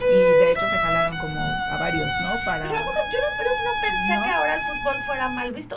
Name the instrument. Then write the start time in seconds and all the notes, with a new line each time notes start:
violin
0.00 B4
0.55 E5
1.11 F#5
2.73 G#5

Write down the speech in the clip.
Y de hecho se jalaron como a varios, ¿no? Para. Pero ¿a poco yo no, pero no pensé ¿No? que ahora el fútbol fuera mal visto.